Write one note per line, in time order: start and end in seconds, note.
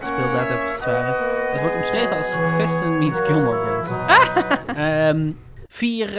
0.00 0.79 A#3
0.00 0.77 C#4
0.00 0.79 C#5
0.00 0.40 F#5
0.40 0.78 E5
0.79 1.17 B3
0.79 3.10 B3
0.79 1.55 F#4
0.79 2.31 D#5
1.17 1.55 A#3
1.55 1.93 G#3
1.55 3.09 G#4
1.94 2.33 F#3
2.31 3.09 E3
2.31 3.85 C#5
3.09 3.86 F#3
3.09 3.85 A#3
3.09 3.49 F#4
3.50 3.89 E4
3.85 4.65 B2
3.85 4.62 F#3
3.85 4.66 D#4
3.85 4.62 B4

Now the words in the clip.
de speeldata precies waren. Het wordt omschreven als Festen meets Gilmore Girls. Ehm, vier,